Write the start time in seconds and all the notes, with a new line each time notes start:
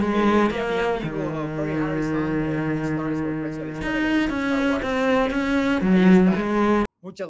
0.00 G#3
0.50 A#3
1.03 D#3
3.81 D#4
4.29 C#4
4.82 C4
5.30 C#4
5.81 F#3
6.36 G#3